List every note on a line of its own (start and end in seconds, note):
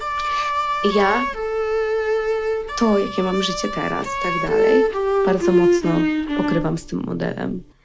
0.00 0.90 D5
0.90 1.34 C#5
1.34 2.68 A4
2.68 4.02 D5
4.05 4.47 C#5
4.47 4.92 A4
4.93 5.37 G4
5.40 5.82 F4
5.82 6.26 D#4
6.27 6.72 D4